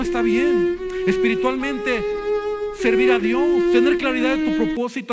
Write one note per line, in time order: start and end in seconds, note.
0.02 0.77 F4
0.77 1.57 F#4
1.60 2.79 G#4
2.79 3.19 F#4
3.20 4.00 F4
4.00 4.77 D#4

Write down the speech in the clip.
está bien. Espiritualmente, servir a Dios, tener claridad de tu propósito